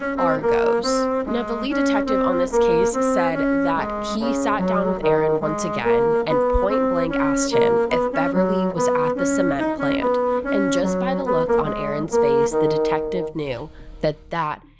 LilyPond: \new Staff \with { instrumentName = "bassoon" } { \time 4/4 \tempo 4 = 144 cis'8 c'8 ais4 c'4 gis4 | cis'4 c'4 ais4 c'4 | cis'4 gis4 cis4 fis4 | dis4 gis4 ais4 b4 |
c'4 cis'4 ais4 b8 cis'8 | fis4 b4 cis'4 dis'8 cis'8 | b4 cis'4 fis4 b8 ais8 | gis4 ais4 dis2 | }